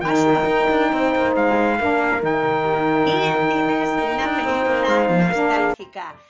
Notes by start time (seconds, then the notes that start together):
0.00 D#3 D#4 A#4 G5
0.46 D#4
0.70 D4
0.92 C4 C5
1.15 A#3
1.35 G#3 F5
1.78 A#3 D4 A#4
2.18 D#3 D#4 G5
3.98 D#4
4.23 D4
4.43 C4 C5
4.65 A#3
4.87 G#3 F5
5.09 F3
5.30 A#3 D4 A#4
5.55 G#4